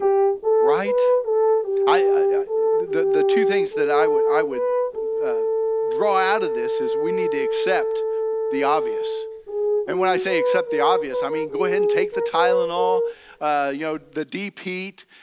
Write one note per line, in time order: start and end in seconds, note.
0.00 0.40 G4
0.42 0.83 A4
0.84 1.24 B4
1.24 1.64 A4
1.64 2.46 G4
2.46 2.87 A4
2.87 3.69 G4
3.71 4.51 A4
4.51 4.92 B4
4.93 9.45 A4
9.46 9.85 G#4
9.85 10.26 F#4
10.26 10.66 B4
10.66 11.07 A#4
11.10 11.28 B4
11.28 11.49 A#4
11.49 12.11 G#4
12.12 12.33 A#4
12.33 12.74 B4
12.75 13.17 A#4